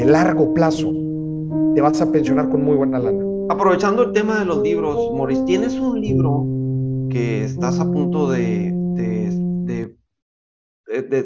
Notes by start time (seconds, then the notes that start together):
0.00 D#4
0.74 D#3
1.50 D#4
2.25 C4
3.00 G3
4.51 G#3
4.94 A#3
5.29 C4
6.07 C3
7.56 F3